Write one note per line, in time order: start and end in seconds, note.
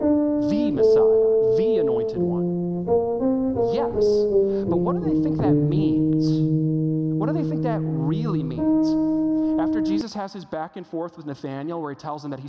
0.00 0.71 D4
0.76 2.15 A3
2.15 2.86 F3
2.87 3.19 A#3
3.19 3.55 C4
3.56 3.91 A#3
3.94 4.30 G#3
4.30 4.65 G3
4.67 5.01 F3
5.01 5.37 D#3
5.41 5.73 D3
5.73 8.57 D#3
8.57 10.00 D#4